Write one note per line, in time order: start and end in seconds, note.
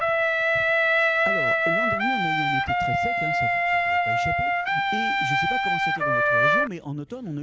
0.00 1.99 E5
1.99 2.66 G5
2.67 4.65 F5
4.65 5.98 G5
5.99 6.66 D5